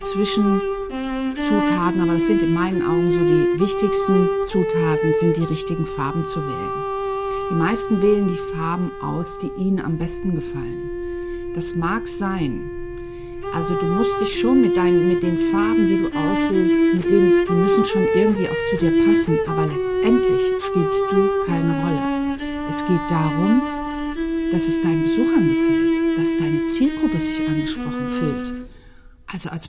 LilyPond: \new Staff \with { instrumentName = "viola" } { \time 4/4 \tempo 4 = 67 g'4 c'8 d'8 e'4 f'4 | g'4 a'4 g'2~ | g'2. f'4~ | f'2. g'4 |
f'4 e'4 d'8 e'8 f'8 g'8 | a'8 ais'8 e'8 a'16 g'16 fis'4 g'4 | cis'4 d'2 e'4~ | e'2 dis'4 b4 | }